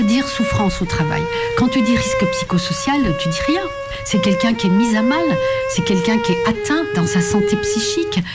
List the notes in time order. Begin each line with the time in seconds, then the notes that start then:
0.00 C#5
0.84 A#4
1.64 C5
2.47 C#5
4.10 C5
4.54 A#4
4.93 C5
5.75 A#4
6.53 G#4